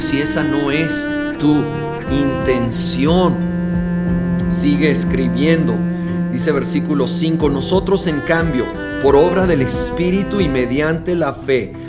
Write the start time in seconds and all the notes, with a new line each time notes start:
0.00 D#4
0.69 D4
1.34 A#3
2.02 C4
2.71 F3
8.08 F4
8.43 E4
8.75 D4
9.10 C4
9.47 B3
10.13 C4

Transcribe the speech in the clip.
si esa no es tu intención. Sigue escribiendo. Dice versículo 5, nosotros en cambio, por obra del Espíritu y mediante la fe,